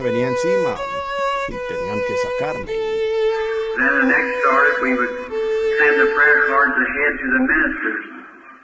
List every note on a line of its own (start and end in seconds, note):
0.00 0.75 B4
0.75 1.50 C#5
1.51 2.64 B4
2.66 3.79 A4
3.79 5.28 B4
5.28 6.78 A4